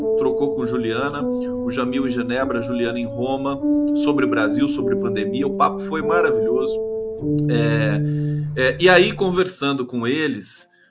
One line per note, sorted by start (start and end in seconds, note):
0.00 1.18 A3
1.18 2.38 B3
2.42 3.59 C#4
3.59 4.79 D4
4.79 5.99 G3
6.01 7.21 A3
7.21 8.41 D3